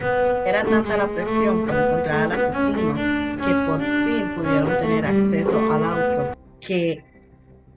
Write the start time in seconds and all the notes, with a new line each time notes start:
0.01 B3
0.65 A3
0.84 G#3
1.26 A3
1.70 B3
2.11 A3
2.35 B3
2.52 C#4
2.75 A3
2.96 D4
3.39 C#4
3.79 D4
4.43 C#4
4.67 B3
4.83 A3
5.04 G3
5.51 A3
5.91 B3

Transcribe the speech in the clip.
era tanta la presión por encontrar al asesino que por fin pudieron tener acceso al auto que